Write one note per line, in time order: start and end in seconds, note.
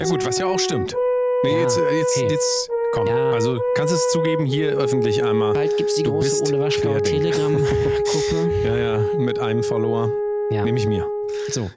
0.01 0.90 F#4
0.92 2.69 B4
2.69 3.56 A#4
3.56 4.45 B4
4.48 11.63 G#4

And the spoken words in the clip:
Ja gut, was ja auch stimmt. Nee, ja, jetzt, äh, jetzt, okay. jetzt Komm, ja. also kannst du es zugeben, hier öffentlich einmal. Bald gibt es die große Ole Waschbauer Telegram-Gruppe. ja, ja, mit einem Follower. Ja. Nehme ich mir. So.